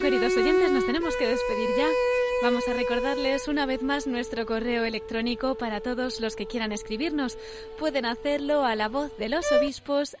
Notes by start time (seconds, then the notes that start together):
0.00 F#4
1.01 B4
3.46 A4
9.41 D5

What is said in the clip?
queridos oyentes, nos tenemos que despedir ya. Vamos a recordarles una vez más nuestro correo electrónico para todos los que quieran escribirnos. Pueden hacerlo a la voz de los obispos